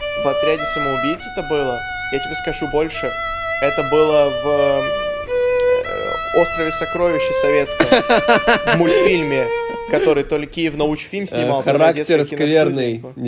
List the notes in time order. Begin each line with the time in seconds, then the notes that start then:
0.00 D5
0.57 E5
1.19 F#5
2.93 E5
4.09 D5
5.27 B4
5.83 E5
7.06 C5
7.66 D5
8.81 C5
9.11 A#4